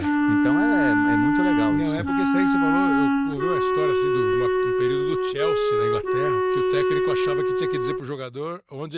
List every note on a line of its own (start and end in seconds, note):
0.00 2.00 D4
2.02 3.35 C#4
3.36 5.35 F#4
5.35 6.01 G#4
6.03 8.00 F#4